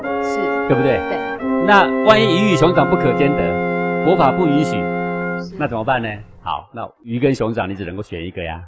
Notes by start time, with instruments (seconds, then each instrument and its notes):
0.00 tuba C#4, trombone C#4, horn G#4, trumpet F5
0.69 tuba A#3, horn A#4, trumpet G5
1.38 tuba C4, trombone C4, horn G4, trumpet E5
2.08 tuba C3
2.74 tuba F3, horn G#4, trumpet F5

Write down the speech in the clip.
是对不对？对。那万一鱼与熊掌不可兼得，国法不允许，那怎么办呢？好，那鱼跟熊掌你只能够选一个呀。